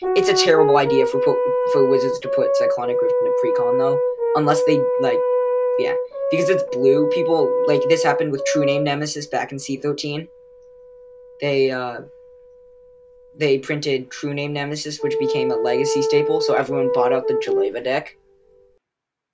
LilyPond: \new Staff \with { instrumentName = "horn" } { \time 4/4 \tempo 4 = 108 fis'4 gis'8 ais'8 b'2 | cis''4 b'2~ b'8 ais'8 | b'2. cis''4 | b'2. cis''4 |
b'1~ | b'1~ | b'2. a'4~ | a'2 b'4 a'8 g'8 | }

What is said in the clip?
It's a terrible idea for po- for wizards to put Cyclonic Rift in a precon though, unless they like, yeah, because it's blue. People like this happened with True Name Nemesis back in C thirteen. They uh, they printed True Name Nemesis, which became a legacy staple, so everyone bought out the Jeleva deck,